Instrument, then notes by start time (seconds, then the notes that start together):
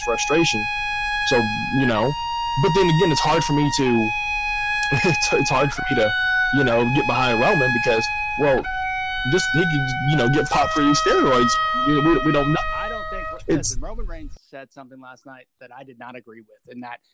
oboe
0.00 G#5
1.94 A#5
3.84 G#5
5.76 F#5
6.70 G#5
8.63 F#5
10.51 D#5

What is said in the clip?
frustration. So you know, but then again, it's hard for me to it's, it's hard for me to you know get behind Roman because well, this he could you know get popped for these steroids. You know, we, we don't know. I don't think. Listen, Roman Reigns said something last night that I did not agree with, and that